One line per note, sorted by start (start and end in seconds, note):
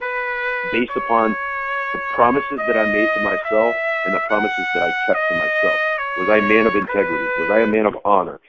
0.00 0.86 B4
0.88 2.57 C#5
2.57 3.43 D#5
3.44 4.29 E5
4.29 5.14 F#5
5.14 5.98 D#5
5.98 6.83 C#5
6.88 7.73 B4